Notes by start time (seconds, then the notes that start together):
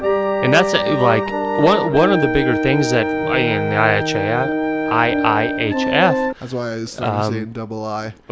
0.00 G3 G4 D5 A#5
1.29 D4 A#4
1.91 D#4 G5
3.19 D#3
4.43 D#4
5.08 D4
5.69 C4 C5 A5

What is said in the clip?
and that's uh, like one one of the bigger things that in the IHF, IIHF. That's why I started Um, saying double I.